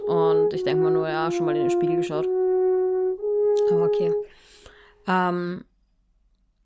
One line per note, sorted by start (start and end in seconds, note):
0.00 0.52 G#4
0.52 1.05 F#4
1.07 2.11 F4
2.11 3.18 F#4
3.18 4.25 G#4